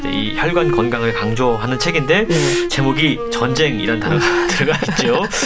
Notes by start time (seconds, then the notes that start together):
0.00 C#4
0.24 D#4
0.46 F4
0.91 A#4
1.35 G#4
2.25 F4
2.73 D#4
3.15 A#3
3.60 D#4
4.08 F4